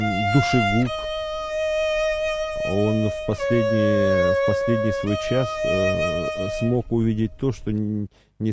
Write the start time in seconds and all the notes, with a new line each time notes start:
0.00 F5
0.86 D#5
3.38 C#5
5.06 D#5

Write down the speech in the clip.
душегуб, он в последний, в последний свой час э, смог увидеть то, что не